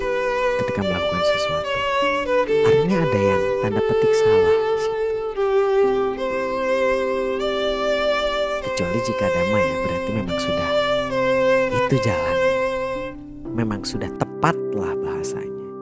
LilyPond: \new Staff \with { instrumentName = "violin" } { \time 4/4 \tempo 4 = 146 b'2 d''2 | cis''4. b'8 a'4 b'4~ | b'4 a'2.~ | a'4 g'2 c''4~ |
c''2 d''2~ | d''4 c''2.~ | c''4 d''2 c''4~ | c''8 b'8 c''2. | }